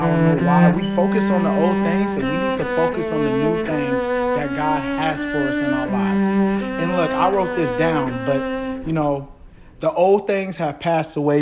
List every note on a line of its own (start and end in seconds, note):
0.00 0.37 E3
0.40 0.74 F3
0.74 2.20 G3
2.22 2.58 C4
2.61 2.92 B3
2.92 3.65 A3
3.69 4.42 B3
4.42 5.15 C#4
5.15 5.87 D4
5.87 6.60 G3
6.60 7.33 C4
7.33 8.07 B3
8.09 8.82 C4